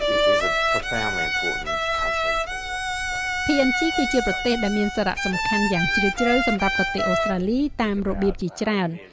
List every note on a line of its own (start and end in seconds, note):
0.00 0.40 D5
0.40 0.81 E5
0.82 1.64 F#5
1.65 2.46 E5
2.46 5.13 F#5
5.16 5.32 G5
5.32 5.73 A5
5.73 6.14 G5
6.16 6.58 F5
6.59 6.97 G5
6.97 7.38 E5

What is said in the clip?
is a profoundly important country for Australia. PNG គឺជាប្រទេសដែលមានសារៈសំខាន់យ៉ាងជ្រាលជ្រៅសម្រាប់ប្រទេសអូស្ត្រាលីតាមរបៀបជាច្រើន